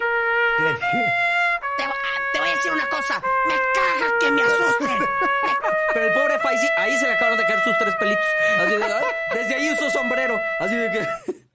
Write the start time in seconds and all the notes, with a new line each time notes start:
0.00 A#4
0.80 F5
1.61 C#5
3.22 C5
4.00 A#4
4.81 C#5
5.61 D#5
6.39 E5
7.97 D#5
8.80 E5